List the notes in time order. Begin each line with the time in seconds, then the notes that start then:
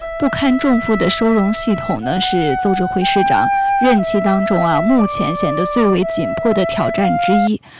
0.00 E5
2.00 F#5
3.00 G5
3.97 E5
4.97 D5
6.00 E5
7.00 F5